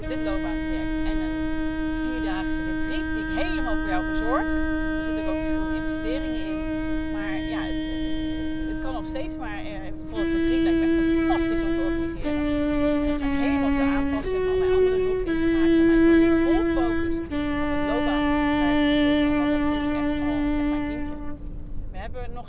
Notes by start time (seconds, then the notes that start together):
0.00 D#4
10.14 E4
12.23 D4
13.19 C#4
14.24 F#4
15.25 E4
17.29 D4